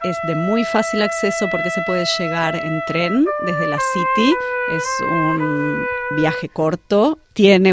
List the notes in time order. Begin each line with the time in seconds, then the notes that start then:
0.00 E5
3.25 D5
3.77 C5
4.31 B4
4.85 C5
5.39 B4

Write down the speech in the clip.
Es de muy fácil acceso porque se puede llegar en tren desde la City. Es un viaje corto. Tiene